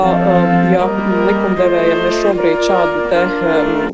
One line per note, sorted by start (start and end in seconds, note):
0.00 0.79 F3
0.00 0.77 C4
0.00 0.78 A4
0.00 0.76 F5
0.76 1.57 G3
0.76 1.55 A#3
0.76 1.56 A#4
0.76 2.32 D#5
1.55 2.33 A3
1.55 3.11 F4
1.55 2.34 C5
2.33 3.50 A#3
2.33 3.13 A#4
2.33 3.11 D5
3.11 3.90 D4
3.11 3.90 F4
3.11 3.89 A#4
3.51 3.90 A3